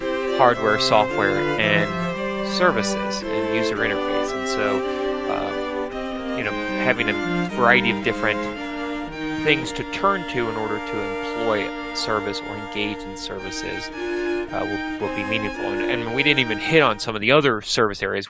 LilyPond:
<<
  \new Staff \with { instrumentName = "violin" } { \time 4/4 \tempo 4 = 112 c''8 d''8 e''4 f''4 e''4 | d''2 c''4 d''4 | e''4 d''2 dis''4 | g''4 f''4 dis''8 f''4.~ |
f''4 g''4 f''2~ | f''1~ | f''4 g''4 gis''4 g''4 | gis''2 g''2 | }
  \new Staff \with { instrumentName = "violin" } { \time 4/4 g'4 c''4. b'8 c''4~ | c''4 b'4 a'4 g'4~ | g'1 | c''4 f'4 ais'4 c''4 |
ais'1~ | ais'1~ | ais'1 | c''4 ais'2. | }
  \new Staff \with { instrumentName = "viola" } { \time 4/4 e'8 f'8 g'4 f'4 g'4~ | g'2 e'4 d'4 | c'4 d'2 c'4 | dis'4 d'4 dis'2 |
d'4 dis'4 d'2~ | d'1~ | d'4 dis'4 f'4 dis'4~ | dis'4 f'4 dis'2 | }
  \new Staff \with { instrumentName = "cello" } { \time 4/4 c'4 c4 d4 e8 f8 | g2 a4 b4 | c'2 b4 c'8 ais8 | gis8 g8 gis8 f8 g4 gis4 |
ais4 dis4 ais2~ | ais1~ | ais4 dis'4 d'4 dis'4 | c'4 d'4 dis'2 | }
>>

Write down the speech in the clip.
hardware, software, and services and user interface. And so, um, you know, having a variety of different things to turn to in order to employ service or engage in services uh, will will be meaningful. And and we didn't even hit on some of the other service areas.